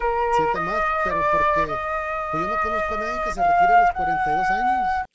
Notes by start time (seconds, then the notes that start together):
0.00 A#4
0.54 D#5
1.10 D5
1.67 D#5
3.36 F5
3.93 F#5